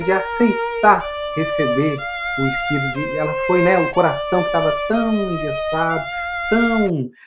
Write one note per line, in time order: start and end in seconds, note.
0.00 0.97 A#4
1.00 1.98 D5
1.98 2.94 F5
2.94 3.93 C5
3.93 4.91 D5
4.93 5.89 D#5
5.89 6.88 F5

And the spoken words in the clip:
de aceitar receber o espírito de ela foi né o coração que estava tão engessado tão